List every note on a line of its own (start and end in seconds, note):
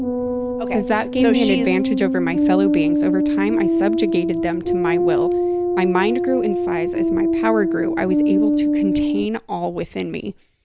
0.00 1.15 B3
1.16 2.32 C4
2.32 3.47 D4
3.47 4.62 E4
4.65 6.92 F4
6.92 8.06 E4
8.06 9.22 D4